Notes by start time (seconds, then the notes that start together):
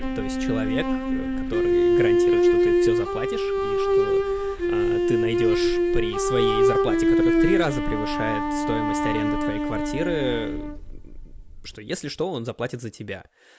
0.00 C4
1.52 F4
3.04 G4
4.58 F4
6.12 G4
6.88 E4
7.67 D4